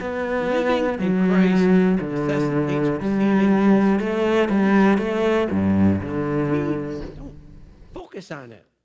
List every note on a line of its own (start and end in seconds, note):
0.00 0.99 B3
0.99 1.99 F#3
2.00 3.00 D3
3.00 3.99 G3
3.99 4.49 A3
4.49 4.98 G3
4.98 5.48 A3
5.50 6.00 G2
6.00 7.00 D3